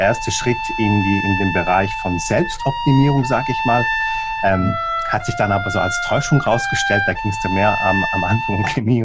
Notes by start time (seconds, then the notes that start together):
0.00 A5
2.59 A#5
3.22 A5
4.52 E5
5.19 F5
6.50 G5
7.15 A5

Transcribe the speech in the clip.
erste Schritt in, die, in den Bereich von Selbstoptimierung, sage ich mal. Ähm, hat sich dann aber so als Täuschung rausgestellt. Da ging es mehr am, am Anfang um Chemie